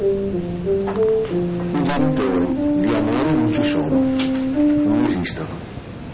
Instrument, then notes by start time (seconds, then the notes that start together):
tuba
0.00 G3
0.32 F3
0.65 G3
0.95 A3
1.29 F3
1.96 C4
2.56 D4
3.21 D#4
3.54 D4
3.89 C4
4.53 D4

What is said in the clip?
i genitori di amore non ci sono non esistono